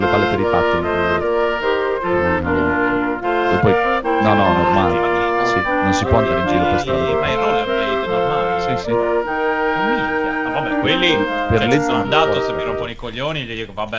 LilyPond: <<
  \new Staff \with { instrumentName = "flute" } { \time 4/4 \tempo 4 = 149 f''4 d''4 dis''4 d''4 | c''2 ais'2 | f''2 g''4 a''4 | f''2 g''4 e''4 |
f''4 e''4~ e''16 f''8. e''4 | f''2 d''4 g''4~ | g''1 | f''2 dis''2 | }
  \new Staff \with { instrumentName = "oboe" } { \time 4/4 c''4 ais'4 c''4 ais'4~ | ais'4 a'4 f'2 | c''4 d''4 c''2 | d''2. c''4~ |
c''8 b'8 c''2.~ | c''2 ais'2~ | ais'2. c''4~ | c''4 ais'2. | }
  \new Staff \with { instrumentName = "clarinet" } { \time 4/4 f'1 | g'4 f'8 dis'8 d'2 | f'4 ais'4 e'4 f'4~ | f'2 d'4 g'4 |
f'4 g'4 a'4 ais'8 g'8 | a'2 f'4 dis'4~ | dis'1~ | dis'4 d'4 g'2 | }
  \new Staff \with { instrumentName = "bassoon" } { \time 4/4 a4 ais4 a4 ais4 | dis4 f4 ais,2 | a4 ais8 c'8 ais8 a8 g8 f8 | ais2 b4 c'4 |
d'4 c'8 ais8 a4 c'4 | f2 ais4 dis4~ | dis2 dis'8 d'8 c'8 ais8 | gis4 ais4 dis2 | }
>>